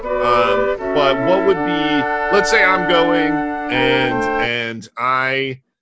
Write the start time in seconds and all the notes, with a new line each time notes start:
0.00 B3 F#4 B4 D5
0.42 G4
0.77 C#4 F#4 A4 E5
1.16 E4
1.52 D4 F#5
3.72 A#3 A#4 G5
4.08 A3 C5